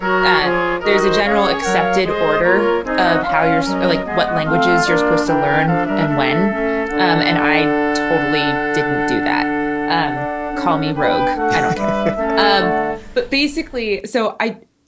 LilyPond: <<
  \new Staff \with { instrumentName = "flute" } { \time 4/4 \tempo 4 = 148 cis''2 dis''4 f''8 fis''16 gis''16 | fis''8 f''8 dis''4 cis''4 dis''4 | f''4 dis''2 f''4 | d''4 g''4 f''8 e''4.~ |
e''4 fis''2.~ | fis''1~ | fis''2. g''4 | fis''4 e''2 fis''4 | }
  \new Staff \with { instrumentName = "oboe" } { \time 4/4 ais'4 gis'4 ais'8 c''8 cis''4~ | cis''4 c''4 ais'4 gis'8 fis'8 | f'4 ais'4 gis'8 fis'8 f'4~ | f'4 ais'4 a'8 ais'8 a'4~ |
a'1~ | a'1~ | a'2. b'4 | fis'4 b'4 a'2 | }
  \new Staff \with { instrumentName = "clarinet" } { \time 4/4 fis'4 f'4 fis'4 gis'4 | ais'4 gis'4 f'4 dis'4 | cis'2 b4 c'4 | d'4. cis'8 d'2 |
cis'4 d'2.~ | d'1~ | d'1~ | d'2 cis'4 a4 | }
  \new Staff \with { instrumentName = "bassoon" } { \time 4/4 fis4 f4 dis4 cis4 | fis4 gis4 ais4 c'4 | cis'4 fis4 gis4 a4 | ais4 e4 f8 g8 a4~ |
a4 d2.~ | d1~ | d4 d'4 cis'4 b4 | a4 g4 a4 d4 | }
>>